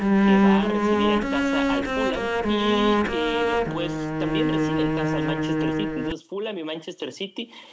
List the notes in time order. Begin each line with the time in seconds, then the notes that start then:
0.00 G3
0.61 G#3
1.22 C#4
1.85 C4
2.14 A#3
2.44 G#3
3.07 A#3
3.66 D#3